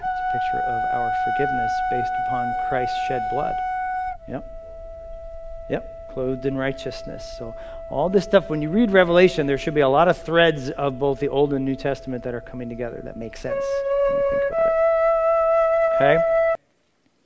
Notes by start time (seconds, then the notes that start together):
0.00 F#5
4.13 E5
13.46 C#5
14.50 E5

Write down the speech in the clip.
It's a picture of our forgiveness based upon Christ's shed blood. Clothed in righteousness. So all this stuff, when you read Revelation, there should be a lot of threads of both the Old and New Testament that are coming together that make sense when you think about it. Okay?